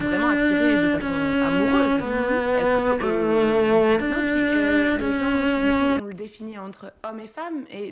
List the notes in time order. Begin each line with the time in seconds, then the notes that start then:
0.00 D4
1.00 C#4
2.00 B3
3.01 A3
4.00 D4
5.00 C#4